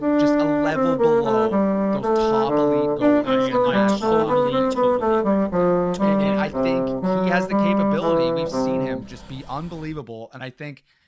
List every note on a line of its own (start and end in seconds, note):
0.00 0.73 D4
0.73 0.98 C4
0.98 1.23 A#3
1.24 1.49 A3
1.50 2.00 G3
2.01 2.47 A3
2.47 2.97 D3
3.00 3.25 D4
3.25 3.50 C4
3.50 3.72 B3
3.72 3.97 G3
4.00 4.25 A3
4.27 4.51 B3
4.51 4.74 C4
4.74 4.99 B3
5.00 5.23 A3
5.23 5.48 G3
5.51 5.97 F3
5.97 6.47 G3
6.52 7.01 C3
7.01 7.49 F#3
7.49 7.99 G3
7.99 8.49 E3
8.50 9.00 C3